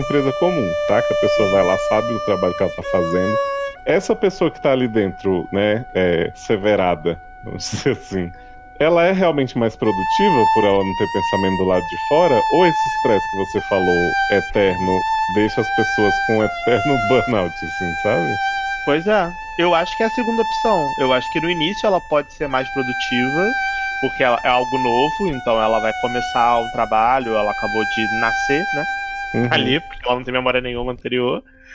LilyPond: \new Staff \with { instrumentName = "violin" } { \time 4/4 \tempo 4 = 64 d''2. cis''4 | fis''1~ | fis''2~ fis''8 a''4 ais''8~ | ais''8 a''2 g''4 a''8~ |
a''8 g''4 f''4 g''4.~ | g''8 a''2.~ a''8 | g''2 a''4 fis''4~ | fis''4 g''2. | }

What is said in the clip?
empresa comum, tá? Que a pessoa vai lá, sabe o trabalho que ela está fazendo essa pessoa que está ali dentro, né, é, severada, vamos dizer assim, ela é realmente mais produtiva por ela não ter pensamento do lado de fora? Ou esse estresse que você falou, eterno, deixa as pessoas com um eterno burnout, assim, sabe? Pois é. Eu acho que é a segunda opção. Eu acho que no início ela pode ser mais produtiva, porque é algo novo, então ela vai começar um trabalho, ela acabou de nascer, né? Uhum. Ali, porque ela não tem memória nenhuma anterior.